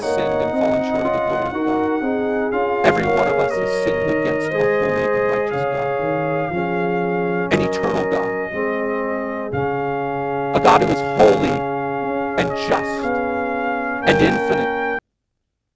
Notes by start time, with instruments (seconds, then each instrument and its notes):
0.00 tuba A#3, trombone D#4, horn C#5, trumpet F#5
0.52 tuba C4, horn D#5
1.01 tuba C#4, trombone F4
1.51 tuba D#4, trombone F#4, horn A#4
2.01 tuba C4, trombone D#4, horn G#4
2.51 tuba C#4, trombone F4, trumpet F5
3.01 tuba A#3, trombone F#4, horn C#5
3.25 trombone G#4
3.50 tuba F#3, trombone A#4, trumpet D#5
4.01 tuba D#3
4.49 tuba G#3, trombone G#4, horn C5
5.50 tuba C#3, horn C#5, trumpet F5
5.98 tuba D#3
6.49 tuba F3, trombone C#4, horn G#4
7.50 tuba F#3, horn A#4, trumpet D#5
8.51 tuba G#3, trombone C4, horn G#4
9.51 tuba C#3, trombone C#4, trumpet F5
12.01 tuba C#4
12.49 trumpet D#5
13.02 tuba B3, trumpet F5
14.00 tuba A#3, horn A#4, trumpet G5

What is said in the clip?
sinned and fallen short of the glory of God. Every one of us has sinned against a holy and righteous God, an eternal God, a God who is holy and just and infinite.